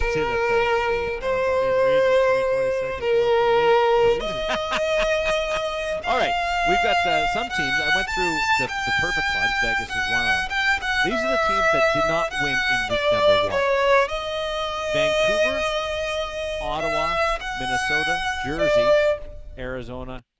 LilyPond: \new Staff \with { instrumentName = "violin" } { \time 4/4 \tempo 4 = 100 ais'2 c''2~ | c''4 ais'2 dis''4~ | dis''2 f''2~ | f''8 fis''4 a''4 g''4.~ |
g''8 fis''4 g''8 fis''8 e''4.~ | e''8 fis''4 d''4 cis''4 dis''8~ | dis''1 | e''4 fis''2 d''4 | }